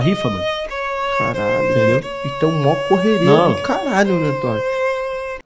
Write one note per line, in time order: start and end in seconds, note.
0.00 0.67 D#5
0.69 1.34 C#5
1.34 2.01 C5
2.01 4.04 C#5
4.04 5.39 C5